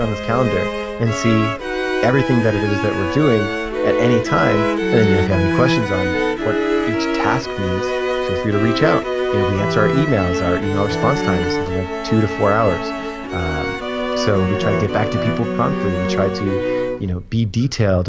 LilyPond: <<
  \new Staff \with { instrumentName = "violin" } { \time 4/4 \tempo 4 = 113 dis''2 e''4 fis''4 | gis''2 fis''4 b'4 | e''4 fis''4 gis''4 fis''4 | e''2 dis''2 |
e''4 dis''4 e''2 | fis''2 e''2~ | e''4 fis''4 d''4 cis''4 | d''4 cis''2 b'4 | }
  \new Staff \with { instrumentName = "violin" } { \time 4/4 c''2 cis''4 b'4~ | b'4 cis''2 fis'4 | b'4 a'4 b'4. a'8 | gis'4 ais'4 b'2 |
g'8 a'8 b'2 a'4~ | a'1~ | a'4 fis'2.~ | fis'4. g'8 fis'2 | }
  \new Staff \with { instrumentName = "viola" } { \time 4/4 gis'2. fis'4 | e'2. dis'4 | e'4. dis'8 e'4 dis'4 | e'2 fis'2 |
e'4 fis'4 g'4 cis'4 | d'2 cis'2~ | cis'2 b4 ais4 | b2 ais4 dis'4 | }
  \new Staff \with { instrumentName = "cello" } { \time 4/4 gis2 cis'4 dis'4 | e'8 dis'8 cis'8 b8 a2 | gis4 fis4 e4 b4 | d'4 cis'4 b2 |
c'4 b4 e4 a4 | d8 e8 fis8 d8 a2~ | a4 ais4 b4 fis8 e8 | d8 e8 fis2 b,4 | }
>>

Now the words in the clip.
on this calendar and see everything that it is that we're doing at any time and then you know if you have any questions on what each task means feel free to reach out. You know, we answer our emails. Our email response time is something like two to four hours. Um, so we try to get back to people promptly. We try to, you know, be detailed